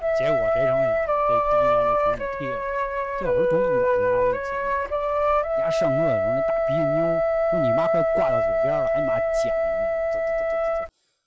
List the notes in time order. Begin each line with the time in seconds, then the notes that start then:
0.00 E5
1.07 D5
2.18 C#5
3.24 B4
4.32 C#5
4.90 D5
5.42 E5